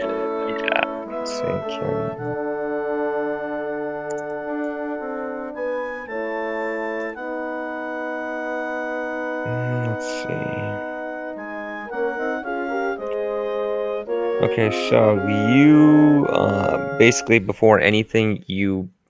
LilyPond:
<<
  \new Staff \with { instrumentName = "clarinet" } { \time 4/4 \tempo 4 = 111 a'2 e''2 | fis''1~ | fis''2~ fis''16 gis''4 a''8.~ | a''4~ a''16 fis''2~ fis''8.~ |
fis''1~ | fis''4 gis''4 fis''4 f''4 | dis''2 cis''4 dis''4 | f''4 gis''4 f''2 | }
  \new Staff \with { instrumentName = "horn" } { \time 4/4 e'2~ e'8 b'8 a'4~ | a'1~ | a'2~ a'16 b'4 cis''8.~ | cis''4~ cis''16 b'2~ b'8.~ |
b'1~ | b'2 ais'4 gis'8 ais'8 | c''2 ais'4 gis'4~ | gis'1 | }
  \new Staff \with { instrumentName = "horn" } { \time 4/4 cis'2 b4 cis'4 | d'1~ | d'2.~ d'16 e'8.~ | e'4~ e'16 dis'2~ dis'8.~ |
dis'1~ | dis'2 cis'8 dis'8 f'8 g'8 | gis'2 f'8 fis'8 f'8 dis'8 | cis'4 dis'4 cis'2 | }
  \new Staff \with { instrumentName = "bassoon" } { \time 4/4 a2 gis4 a4 | d1~ | d16 d'4 c'4 b4 a8.~ | a4~ a16 b2~ b8.~ |
b1~ | b4 gis4 ais8 c'8 cis'4 | gis2 ais4 c'4 | cis'4 c'4 cis'2 | }
>>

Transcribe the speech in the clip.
get it. I get it. Let's see, carrying. Mm, let's see. Okay, so you uh, basically before anything, you